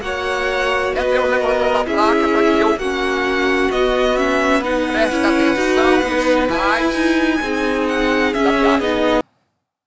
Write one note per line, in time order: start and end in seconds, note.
0.00 0.92 A#3
0.00 1.85 F#4
0.00 0.94 C#5
0.00 0.93 F#5
0.94 1.86 B3
0.94 1.39 B4
0.94 1.86 D#5
1.39 1.86 A#4
1.85 2.75 C#4
1.85 2.77 E4
1.85 2.79 G#4
1.85 2.78 E5
2.75 3.68 A#3
2.75 4.60 F#4
2.75 3.71 F#5
2.82 3.72 C#4
3.71 5.10 B3
3.71 4.16 B3
3.71 4.17 D#5
4.16 4.62 C#4
4.16 4.63 E5
4.60 5.09 D#4
4.60 7.37 B4
4.60 6.47 F#5
5.10 5.55 C#4
5.10 5.56 E4
5.55 6.02 D#4
5.55 6.02 F#4
6.02 6.48 B3
6.02 6.48 D#4
6.48 7.40 E4
6.48 6.93 E4
6.48 7.88 G#5
6.93 7.40 D#4
7.41 8.33 C4
7.41 8.34 D#4
7.41 9.21 G#4
7.88 8.33 F#5
8.33 8.80 C#4
8.33 8.79 C#4
8.33 8.79 E5
8.79 9.21 B3
8.79 9.21 D#4
8.79 9.21 D#5